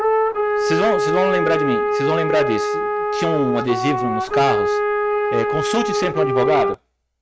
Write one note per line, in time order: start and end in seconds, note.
0.00 0.31 A4
0.34 3.67 G#4
3.67 4.28 F#4
4.30 6.14 G#4
6.14 6.74 G4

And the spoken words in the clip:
Vocês vão, vocês vão lembrar de mim. Vocês vão lembrar disso. Tinha um adesivo nos carros. é, consulte sempre um advogado.